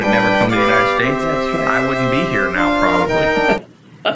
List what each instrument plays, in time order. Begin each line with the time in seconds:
0.00 bassoon G3, trombone D4, viola B4, violin G5
0.49 bassoon B3, trombone G4, viola D5, violin F5
1.00 bassoon C4, viola C5, violin E5
2.54 bassoon D4, trombone F4, violin F5
2.84 viola A#4
3.08 bassoon D#4, trombone D#4, violin G5
3.33 trombone D4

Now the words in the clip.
have never come to the United States. That's right. I wouldn't be here now, probably.